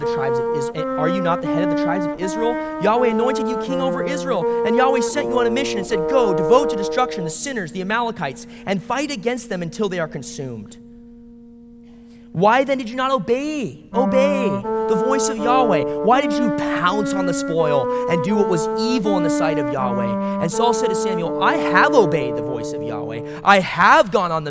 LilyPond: \new Staff \with { instrumentName = "bassoon" } { \time 4/4 \tempo 4 = 82 ais4 c'4 d'4 dis'4 | a4 f4 ais4 ais,4 | dis2 ais2~ | ais1~ |
ais2. g4 | a4 d4 d'4 cis'4 | b4 a4 d'4 g4 | a4 d2. | }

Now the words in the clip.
the tribes of Israel, eh, are you not the head of the tribes of Israel? Yahweh anointed you king over Israel, and Yahweh sent you on a mission and said, Go, devote to destruction the sinners, the Amalekites, and fight against them until they are consumed. Why then did you not obey? Obey the voice of Yahweh. Why did you pounce on the spoil and do what was evil in the sight of Yahweh? And Saul said to Samuel, I have obeyed the voice of Yahweh. I have gone on the